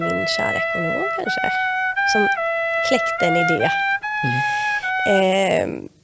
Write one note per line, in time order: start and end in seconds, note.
0.00 1.23 E5
1.24 1.95 F#5
1.95 2.36 G5
2.36 3.18 E5
3.18 3.59 F5
3.59 4.00 G5
4.01 4.81 G#5
4.81 5.22 F#5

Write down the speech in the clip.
min kära ekonom kanske, som kläckte en idé. Mm. Eh,